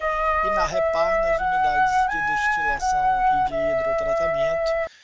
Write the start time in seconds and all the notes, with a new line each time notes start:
0.00 D#5
0.71 E5
1.38 F#5
2.07 G#5
2.79 F#5
3.50 E5